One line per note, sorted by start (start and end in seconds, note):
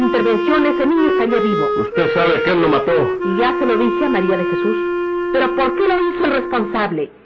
0.00 0.94 F4
0.94 1.26 F#4
1.26 1.90 G#4
1.91 2.55 A#4
2.56 2.86 G#4
2.86 3.18 F#4
3.18 6.85 F4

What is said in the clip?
intervención ese niño estaría vivo. Usted sabe que él lo mató. Y ya se lo dije a María de Jesús. Pero ¿por qué lo hizo el responsable?